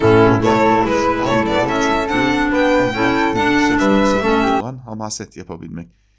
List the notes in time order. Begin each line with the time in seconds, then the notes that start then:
0.00 A2 C#4 E4 A4
0.39 A3 E4 A4 C#5
0.84 G#3 B4
1.24 A3 A4 C#5
1.46 B3 D5
1.67 C#4 E5
2.08 C4 D4 F#5
2.51 B3 B4 G5
2.93 C#4 E4 A4
3.34 D4 F#5
3.78 G3 B4 E5
4.20 A3 C#4 A4
4.42 G4